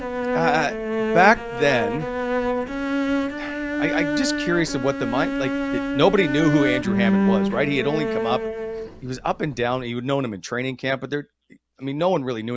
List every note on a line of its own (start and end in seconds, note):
0.00 0.67 B3
0.67 1.34 A3
1.36 2.00 A#3
2.00 2.67 B3
2.67 3.30 C#4
3.30 4.63 D4
4.68 6.16 C#4
6.16 6.82 D4
6.83 7.50 G3
7.52 8.85 A3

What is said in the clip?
uh, back then, I, I'm just curious of what the mind like. Nobody knew who Andrew Hammond was, right? He had only come up. He was up and down. You would known him in training camp, but there, I mean, no one really knew